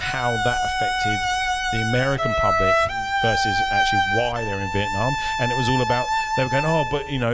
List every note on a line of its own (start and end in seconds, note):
0.00 2.17 F#5
2.18 2.88 E5
2.88 4.33 G5
4.35 7.25 A5